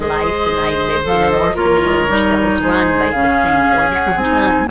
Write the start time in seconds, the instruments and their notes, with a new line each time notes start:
0.00 bassoon G#3, clarinet G#4, oboe C5, flute D#5
1.03 bassoon F3, clarinet A4, flute F5
1.30 flute D#5
1.54 bassoon A#3, clarinet F4, oboe A#4, flute C#5
1.85 bassoon G#3
2.08 bassoon G3, clarinet D#4
2.60 bassoon G#3, oboe G#4, flute C5
3.11 bassoon C#3, clarinet C#4, flute F5
3.67 bassoon C#4
3.92 flute F#5
4.15 bassoon C4, clarinet D#4, flute G#5